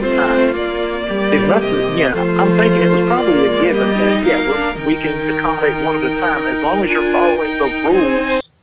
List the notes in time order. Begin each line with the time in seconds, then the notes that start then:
0.00 A3 C4 F4 C5
0.52 A#3 D5
1.07 G3 G4
1.61 C3 D#5
2.10 F3 A3 F4 C5
3.16 A#3 D5
3.45 G#3
3.69 G3 G4 D#5
3.95 D#4
4.23 A#3 A#4 F5
4.49 D4
4.74 D#3 D#4 G5
6.34 D#4
6.86 D4 F4 G#5
7.36 D#4 G5
7.92 C4 C5 G#5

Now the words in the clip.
a time. It Yeah. must, you know, I'm thinking it was probably a given that yeah, we're, we can accommodate one at a time as long as you're following the rules